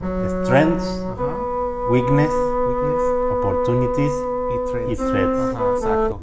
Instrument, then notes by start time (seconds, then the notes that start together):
bassoon
0.01 F#3
1.15 B3
4.97 C4
5.56 B3
5.80 A3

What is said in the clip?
Strengths. Ajá. Weakness. Weakness. Opportunities. Y threats. Y threats. Ajá, exacto.